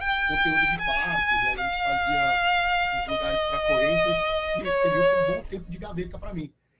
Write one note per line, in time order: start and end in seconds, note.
0.00 0.77 G5
0.78 1.55 G#5
1.57 3.08 F5
3.08 4.62 D#5
4.64 5.41 C#5